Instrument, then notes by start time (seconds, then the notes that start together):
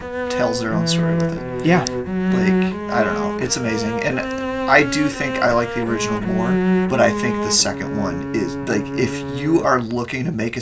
cello
0.00 B3
0.71 E3
1.36 B2
2.05 F#3
2.71 G#3
3.46 A#3
4.11 C4
4.78 C#4
5.14 C4
5.52 A#3
5.87 G#3
6.24 F#3
6.89 G#3
7.59 C#3